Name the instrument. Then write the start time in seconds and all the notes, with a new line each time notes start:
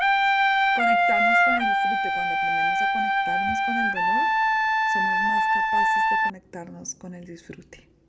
trumpet
0.00 G5
0.79 F5
1.59 G5
3.95 A5